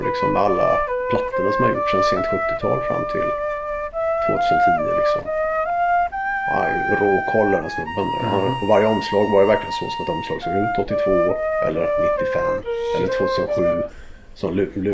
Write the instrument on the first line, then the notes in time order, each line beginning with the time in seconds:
flute
0.01 B4
0.45 D5
0.87 B4
1.31 C5
1.74 D5
2.16 E5
2.60 D5
3.92 E5
4.35 F5
4.77 D5
5.24 D#5
5.65 F5
6.11 G5
7.62 G#5
7.84 A#5
10.41 F5
10.88 D5
11.28 D#5
11.73 D5
12.16 C5
12.64 A#4
13.06 C5
13.47 D5